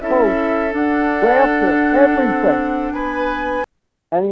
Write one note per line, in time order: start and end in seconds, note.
0.00 0.73 C#4
0.00 0.70 E4
0.00 2.93 A4
0.00 0.73 E5
0.70 3.63 D4
0.70 2.19 D4
0.70 2.93 F#5
2.19 2.92 C4
2.93 3.64 B3
2.93 3.64 B4
2.93 3.64 G#5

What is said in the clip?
coach, drafter, everything, and